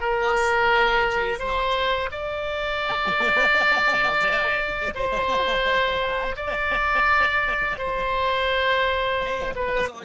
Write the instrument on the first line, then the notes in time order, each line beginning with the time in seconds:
oboe
0.00 A#4
1.39 C5
2.11 D5
4.94 C5
6.36 D5
7.77 C5
9.55 B4